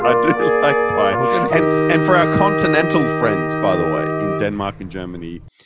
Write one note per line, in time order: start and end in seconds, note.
0.00 1.49 A#3
0.00 0.37 F4
0.00 4.45 A#4
0.00 1.49 D5
0.38 1.12 G#4
1.12 1.49 F4
1.49 4.46 D#3
1.49 4.48 G4
1.49 4.46 D#5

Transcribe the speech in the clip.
I do like pie. Gonna... And and for our continental friends, by the way, in Denmark and Germany,